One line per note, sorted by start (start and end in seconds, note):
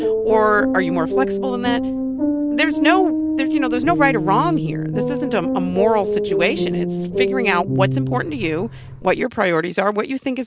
0.00 0.27 A3
0.29 0.56 B3
0.57 1.09 C4
1.09 1.64 G3
1.64 2.18 C4
2.18 2.71 D4
2.71 3.80 D#4
3.84 4.93 D#3
4.93 5.42 B3
5.42 5.70 C4
5.75 6.01 A#3
6.01 6.28 G#3
6.28 6.55 G3
6.56 7.11 F3
7.13 7.67 G3
7.67 8.21 C3